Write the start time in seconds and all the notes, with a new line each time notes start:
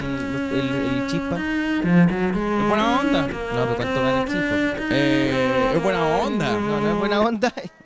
0.00 C#4
1.35 D#4
1.83 F3
2.10 F#3
2.33 G#3
2.80 C#4
3.32 A#3
3.82 C4
4.27 D4
4.77 D#4
5.31 C4
5.76 A#3
6.22 G#3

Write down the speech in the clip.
el, el chispa? Es buena onda. No, pero ¿cuánto gana el chispa? po? Eh, es buena onda. No, no es buena onda.